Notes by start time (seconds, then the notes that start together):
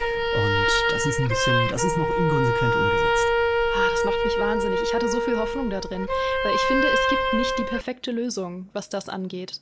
0.00 A#4
1.29 C5
1.77 A#4
6.08 C5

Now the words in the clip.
und das ist ein bisschen, das ist noch inkonsequent umgesetzt. Ah, das macht mich wahnsinnig. Ich hatte so viel Hoffnung da drin, weil ich finde, es gibt nicht die perfekte Lösung, was das angeht.